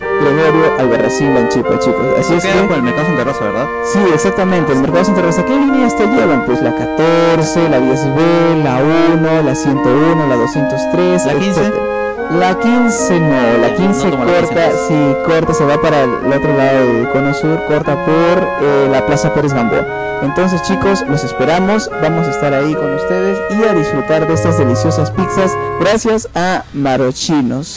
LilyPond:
<<
  \new Staff \with { instrumentName = "trumpet" } { \time 4/4 \tempo 4 = 74 d''4 dis''4 f''4. dis''8 | d''2 c''4 f''4 | g''2.~ g''8 gis''8 | ais''4 gis''2 fis''8 f''8 |
dis''4 f''2 cis''4 | dis''4 f''8 fis''8 gis''4 fis''4 | f''8 fis''8 gis''4 fis''4 f''4 | dis''2. cis''4 | }
  \new Staff \with { instrumentName = "horn" } { \time 4/4 ais'8 a'8 g'4 c''4 ais'8 a'8 | ais'2 a'4 ais'4~ | ais'1~ | ais'4 dis''4 c''4 ais'4~ |
ais'8 gis'4 ais'8 c''4 ais'4 | gis'2 cis''4 c''4 | gis'4 cis''2.~ | cis''2 c''4 gis'4 | }
  \new Staff \with { instrumentName = "trombone" } { \time 4/4 g'8 f'8 dis'8 d'8 c'4 f'4~ | f'2 dis'4 f'4 | dis'1 | f'4 dis'4 gis'4 cis'4 |
dis'4 cis'4 c'4 f'4 | dis'4 cis'8 dis'8 f'4 dis'4 | cis'8 dis'8 f'4 fis'4 gis'4 | ais'4 gis'4. fis'8 f'4 | }
  \new Staff \with { instrumentName = "tuba" } { \time 4/4 g4 c'8 ais8 a8 g8 f4 | ais2 c'4 d'4 | dis'2 dis4 dis'4 | d'4 c'4 gis4 ais4 |
c'4 cis'4 a4 ais4 | c'4 cis'4 f8 fis8 gis4 | cis4. c'8 ais4 gis4 | fis4 gis4 gis,4 cis4 | }
>>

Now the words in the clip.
Gregorio Albarracín Lanchipa, chicos. Así Eso es queda que... por el Mercado Santa Rosa, ¿verdad? Sí, exactamente, el mercado Santa Rosa. ¿Qué líneas te llevan? Pues la 14, la 10B, la 1, la 101, la 203, ¿La 15? etcétera. La 15 no, la Ya, 15 no tomo la 15 corta, entonces. sí, corta, se va para el otro lado de Cono Sur, corta por eh, la Plaza Pérez Gamboa. Entonces chicos, los esperamos, vamos a estar ahí con ustedes y a disfrutar de estas deliciosas pizzas gracias a Marochinos.